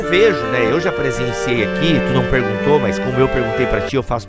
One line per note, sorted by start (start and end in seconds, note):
0.00 0.40 D4
0.00 1.15 F4
0.00 0.78 A4
0.00 3.11 D5
0.40 0.74 C4
0.74 1.52 A#3
0.74 1.56 A#4
1.15 1.54 G4
1.56 2.34 F#3
1.56 2.32 A4
1.56 2.33 C5
2.32 3.10 G3
2.32 2.52 G4
2.32 3.11 B4
2.53 2.73 A4
2.74 3.89 G4
3.10 3.88 A3
3.10 3.50 C5
3.10 3.89 E5
3.50 3.89 B4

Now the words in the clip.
vejo, né? Eu já presenciei aqui, tu não perguntou, mas como eu perguntei para ti, eu faço